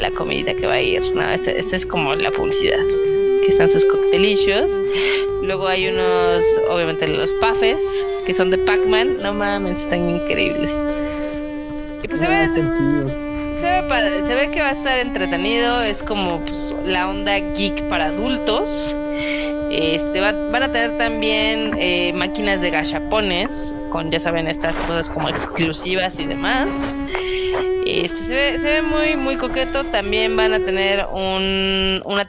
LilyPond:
\new Staff \with { instrumentName = "viola" } { \time 4/4 \tempo 4 = 62 fis'2 g'2~ | g'2 a'4 g'4~ | g'8 fis'4 d'2~ d'8~ | d'8 e'4 d'2 cis'8~ |
cis'8 d'2.~ d'8~ | d'1~ | d'2. cis'4 | fis'4 e'2 fis'4 | }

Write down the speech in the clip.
la comidita que va a ir. No, esta es como la publicidad. Que están sus coctelillos. Luego hay unos, obviamente, los puffes, que son de Pac-Man. No mames, están increíbles. Y pues se ve. Se ve padre, se ve que va a estar entretenido. Es como pues, la onda geek para adultos. Este, van a tener también eh, máquinas de gachapones, con ya saben, estas cosas como exclusivas y demás. Este, se, ve, muy, muy coqueto. También van a tener una